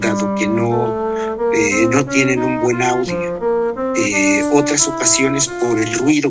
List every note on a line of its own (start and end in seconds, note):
0.00 0.68 G3
0.69 1.37 A3
1.37 1.70 A#3
1.70 2.04 C4
2.05 2.35 C#4
2.35 2.69 D#4
2.71 3.05 F4
3.06 3.39 F3
3.39 3.73 A#3
3.75 4.09 C4
4.10 4.77 D4
4.77 5.45 E4
5.45 6.12 F4